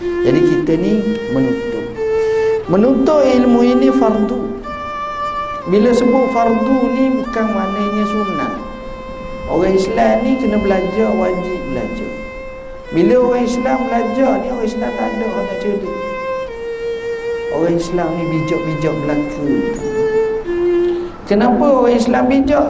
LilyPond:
\new Staff \with { instrumentName = "viola" } { \time 4/4 \tempo 4 = 91 f'4 ais'2 a'4 | g'2. d''4~ | d''8 c''2~ c''8 d''4~ | d''4 c''2.~ |
c''2.~ c''8 b'8 | c''2 b'2 | c''4 ais'2 c''4~ | c''4. ais'8 a'4 f'4 | }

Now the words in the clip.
Jadi kita ni menuntut. Menuntut ilmu ini fardu. Bila sebut fardu ni bukan maknanya sunat. Orang Islam ni kena belajar wajib belajar. Bila orang Islam belajar ni orang Islam tak ada nak cerdik. Orang Islam ni bijak-bijak belaka. Kenapa orang Islam bijak?